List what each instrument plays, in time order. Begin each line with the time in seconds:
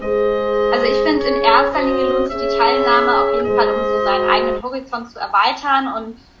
0.00 tuba G#3, horn G#4 C5, oboe D#5
1.14 tuba C#4, horn C#5, oboe C#5
1.71 horn F#4 C5, oboe D#5
2.29 horn G#4 C#5, oboe E5
3.43 tuba G#3, horn C5, oboe D#5
4.01 horn F#4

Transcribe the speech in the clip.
Also ich finde, in erster Linie lohnt sich die Teilnahme auf jeden Fall, um so seinen eigenen Horizont zu erweitern und